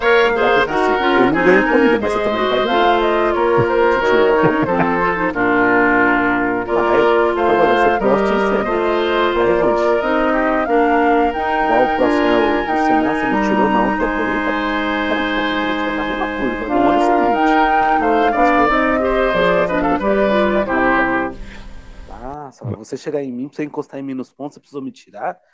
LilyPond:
<<
  \new Staff \with { instrumentName = "flute" } { \time 4/4 \tempo 4 = 90 f''4 fis''4 gis''4 dis''4 | f''8 dis''8 cis''8 c''8 cis''4 c''4 | ais'2 d''4 f''4 | dis''2 d''4 dis''4 |
f''4 g''4 gis''4 g''8 gis''8 | ais''4 gis''2.~ | gis''4 f''4 g''4 f''4 | dis''4 d''8 dis''16 f''16 d''4 c''4 | }
  \new Staff \with { instrumentName = "oboe" } { \time 4/4 cis''8 c''8 ais'4 gis'8 ais'8 c''4~ | c''4 ais'2 a'4 | f'2 ais'4 c''4 | ais'4 c''4. ais'4 g'8 |
ais'1~ | ais'4 c''2.~ | c''4. ais'4. c''8 d''8~ | d''8 c''4 b'16 a'16 b'4 g'4 | }
  \new Staff \with { instrumentName = "clarinet" } { \time 4/4 ais'8 gis'8 fis'8 f'8 dis'4 gis'8 fis'8 | f'2 fis'8 dis'8 c'8 f'16 dis'16 | d'2 f'2 | g'4 f'2 dis'4 |
d'4 dis'4 f'4 dis'4~ | dis'1~ | dis'4 f'4 dis'4. d'8 | dis'8 g'8 gis'8 d'8 g'8 f'8 e'4 | }
  \new Staff \with { instrumentName = "bassoon" } { \time 4/4 ais4 dis'8 cis'8 c'8 ais8 gis4 | a4 ais4 dis4 f4 | ais,2 ais4 a4 | g4 a4 ais4 c'4 |
ais4 dis'4 d'4 dis'4 | g4 gis2.~ | gis4 d'4 dis'4 a8 b8 | c'4 f4 g4 c4 | }
>>